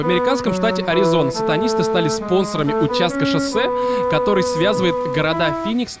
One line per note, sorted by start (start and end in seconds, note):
0.01 0.44 B3
0.44 0.88 F#3
0.89 1.33 E3
1.33 2.19 A3
2.19 2.63 G#3
2.66 2.87 A3
2.87 3.08 B3
3.08 3.50 C#4
3.50 5.27 B3
5.29 5.73 E4